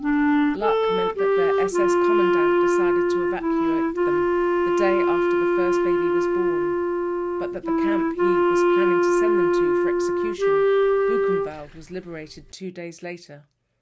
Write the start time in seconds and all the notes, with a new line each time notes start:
0.00 D4
0.59 A4
1.15 G4
1.71 F4
3.38 E4
3.93 F4
7.63 E4
8.15 F4
10.37 G4